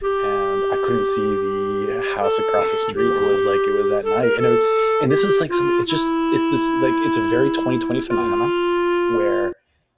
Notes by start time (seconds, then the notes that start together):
0.01 G4
2.20 A4
2.94 G4
4.02 A4
4.21 A#4
4.39 A4
5.07 G4
5.48 F4
5.86 E4
8.07 F4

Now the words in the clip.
And I couldn't see the house across the street. Wow. It was like it was at night, and it was, and this is like something. It's just it's this like it's a very 2020 phenomenon yeah. where